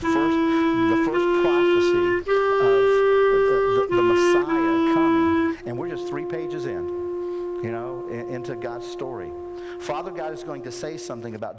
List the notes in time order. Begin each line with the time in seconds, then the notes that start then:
0.02 E4
1.11 F4
2.26 G4
3.88 F4
4.45 E4
5.53 F4